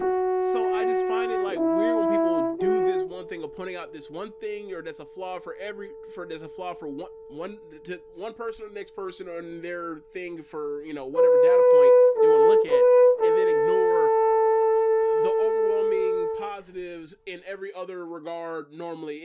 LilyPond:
\new Staff \with { instrumentName = "horn" } { \time 4/4 \tempo 4 = 116 fis'2. e'4~ | e'4 fis'4 a'2~ | a'1~ | a'1~ |
a'1~ | a'4. b'2 a'8~ | a'8 b'4 a'2~ a'8~ | a'1 | }